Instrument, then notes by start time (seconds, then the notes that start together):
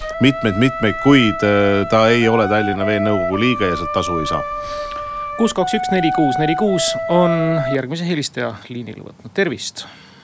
flute
0.00 E5
2.20 F#5
2.77 E5
3.31 D5
5.57 F#5
6.66 E5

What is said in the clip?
mitmeid-mitmeid kuid äh, ta ei ole Tallinna Vee nõukogu liige ja sealt tasu ei saa. kuus, kaks, üks, neli, kuus, neli, kuus on järgmise helistaja liinile võtnud, tervist.